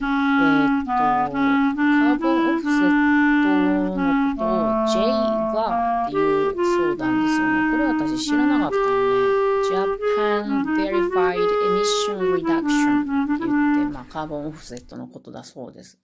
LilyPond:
\new Staff \with { instrumentName = "clarinet" } { \time 4/4 \tempo 4 = 138 cis'2 b4 cis'4 | d'4 e'4 d'2~ | d'4 cis'4 a2~ | a4 ais4 g'4 f'4 |
dis'2. d'4 | g'2. gis'4 | cis'8 dis'8 f'8 fis'8 gis'2 | fis'8 e'8 d'4 cis'8 d'16 e'16 d'4 | }